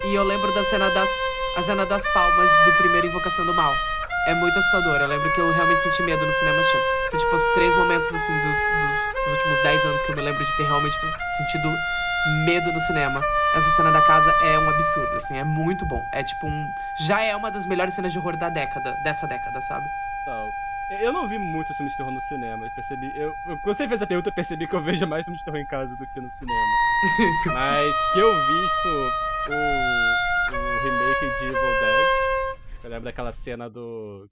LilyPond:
\new Staff \with { instrumentName = "oboe" } { \time 4/4 \tempo 4 = 59 c''2 d''4 dis''4 | f''4 cis''4 c''4 ais'4 | gis'4 c''4 dis''4 f''4~ | f''4 d''2 g''4~ |
g''1~ | g''1~ | g''2 ais''4 dis''4~ | dis''4 f''4 cis''4 c''4 | }